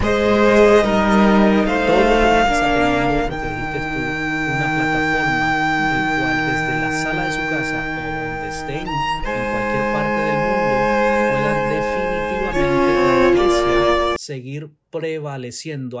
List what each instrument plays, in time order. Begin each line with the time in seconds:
0.00 cello G#3, viola G#4, violin C5 D#5
0.82 cello G3, viola D#4, violin A#4
1.65 cello A3, violin C5 F5
2.46 cello A#3, viola D4, violin A#4
3.28 cello D#3, viola D#4, violin G5
8.86 violin A#5
9.23 cello G#3, violin C5 G#5
12.52 cello C#4, viola F4, violin C#5
12.95 cello C4
13.33 cello A#3, violin D5